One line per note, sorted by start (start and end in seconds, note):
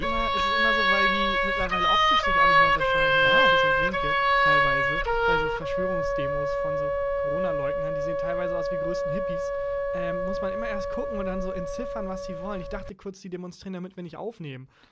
0.01 1.69 C#5
1.69 2.23 D#5
2.23 2.79 C#5
2.79 3.91 C5
3.92 5.04 C#5
5.05 5.60 A#4
5.60 12.89 C#5